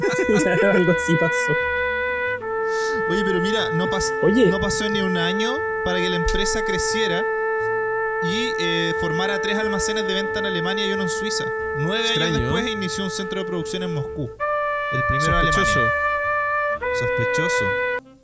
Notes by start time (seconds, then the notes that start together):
0.00 B4
2.41 A4
14.39 D5
16.81 B4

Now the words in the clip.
Algo así pasó. Oye, pero mira, no, pas- Oye. no pasó ni un año para que la empresa creciera y eh, formara tres almacenes de venta en Alemania y uno en Suiza. Nueve Extraño, años después ¿eh? inició un centro de producción en Moscú. El primero de Sospechoso. Alemania. Sospechoso.